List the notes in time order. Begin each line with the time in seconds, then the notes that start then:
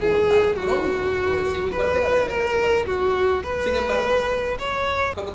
0.00 G#4
0.55 F#4
1.71 B4
2.28 A#4
2.85 F#4
3.43 B4
4.58 C#5